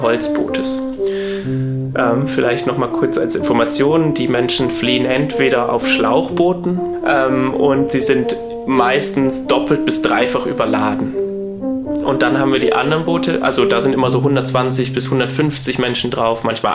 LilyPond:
\new Staff \with { instrumentName = "tuba" } { \time 4/4 \tempo 4 = 124 dis'8 d'8 c'4 g4 c4 | c'4 f'4 e'4 d'4 | e'4 f'8 e'8 d'8 c'8 ais4 | c'4 f4 f'8 e'8 d'8 c'8 |
ais8 a8 ais4 g4 c'8 d'8 | dis'4 b4 c'4 g4 | c'8 d'8 dis'4 a8 b8 c'4 | g4 c2. | }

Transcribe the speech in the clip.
Holzbootes. Ähm, vielleicht noch mal kurz als Information: Die Menschen fliehen entweder auf Schlauchbooten ähm, und sie sind meistens doppelt bis dreifach überladen. Und dann haben wir die anderen Boote, also da sind immer so 120 bis 150 Menschen drauf, manchmal